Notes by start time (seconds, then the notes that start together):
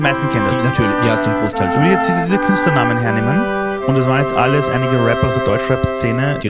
0.00 C4 E4 G4 C5
0.75 B3 D4 D5
1.14 E5
1.51 A3 C4 A4 F5
2.26 B3 D4 G4 G5
3.01 G3 G4 B4
3.78 C4 C5 E5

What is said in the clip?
meisten kennen das. die, natürlich, ja, zum Großteil Würde schon. ich jetzt diese Künstlernamen hernehmen und das waren jetzt alles einige Rapper aus der Deutschrap-Szene. Da